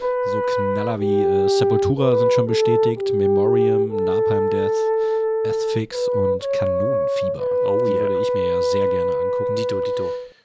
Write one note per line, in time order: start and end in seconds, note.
0.00 0.97 B4
0.98 1.96 G4
1.97 2.46 B4
2.46 2.95 A4
2.96 3.89 G4
3.89 5.86 A4
5.91 6.39 B4
6.39 7.37 C#5
7.37 10.32 B4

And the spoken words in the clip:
so Knaller wie äh, Sepultura sind schon bestätigt, Memoriam, Napalm Death, Asphyx und Kanonenfieber. Oh die yeah. würde ich mir ja sehr gerne angucken. Dito, Dito.